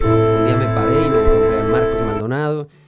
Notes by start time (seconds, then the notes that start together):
0.00 A2 C4 E4 A4
1.10 A3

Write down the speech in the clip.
Un día me paré y me encontré a Marcos Maldonado